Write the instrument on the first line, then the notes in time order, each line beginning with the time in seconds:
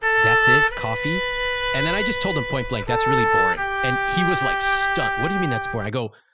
oboe
0.02 A4
0.70 B4
2.87 A4
3.56 G4